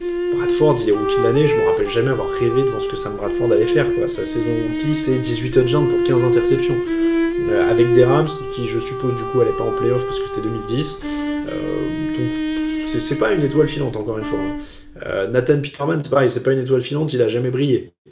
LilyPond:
\new Staff \with { instrumentName = "viola" } { \time 4/4 \tempo 4 = 131 f'2 g'4 a'4 | g'2. f'4~ | f'4 dis'2. | f'2. e'4 |
f'2 g'2~ | g'1 | d'4 dis'2.~ | dis'2. d'4 | }